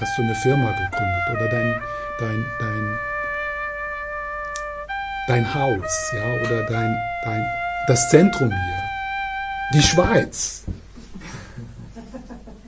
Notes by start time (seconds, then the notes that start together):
0.00 G5
0.92 F5
1.34 D#5
1.80 D5
4.88 G5
5.82 D#5
6.72 F5
8.50 G5